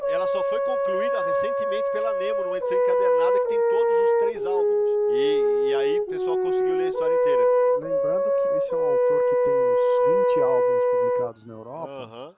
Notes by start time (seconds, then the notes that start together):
0.00 C#5
2.61 B4
3.45 A#4
4.34 G#4
6.07 F#4
6.94 B4
7.81 C#5
8.68 B4